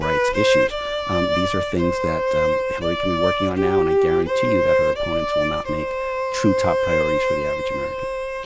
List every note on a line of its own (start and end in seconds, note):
0.01 0.33 B4
0.33 0.68 C5
0.69 1.75 D5
1.77 2.81 C5
2.81 3.51 D5
3.56 4.26 G4
4.26 4.95 C5
4.95 5.64 D5
5.64 8.45 C5